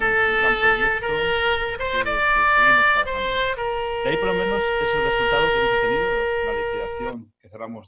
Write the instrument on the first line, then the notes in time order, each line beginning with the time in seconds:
oboe
0.00 A4
1.01 A#4
1.79 C5
2.05 D5
3.05 C5
3.56 A#4